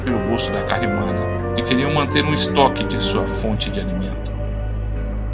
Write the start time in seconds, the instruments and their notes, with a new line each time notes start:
0.00 cello C4, saxophone G4, horn C5
0.08 trumpet D#5
0.37 cello A#3
0.69 cello A3, saxophone F4, trumpet F5
1.07 trumpet D#5
1.40 cello A#3, horn A#4, trumpet D5
2.06 cello F#3, saxophone D4, horn A4, trumpet C5
2.43 trumpet D5
2.75 cello G3, horn G4, trumpet A#4